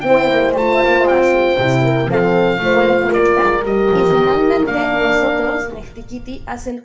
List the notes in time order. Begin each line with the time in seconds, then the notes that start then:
0.00 C4 E4 C5 G5
0.29 A#3
0.54 A3 F4 A5
0.84 A#3
1.04 C4 G5
1.58 C3 E4
1.83 A#4
2.07 F3 C4 A4 F5
2.58 A3 F4 C5
3.08 A#3 A#4 D5
3.41 G#3
3.63 G3 G4 D#5
3.90 F3
4.10 D#3
4.65 A#3 D4 F5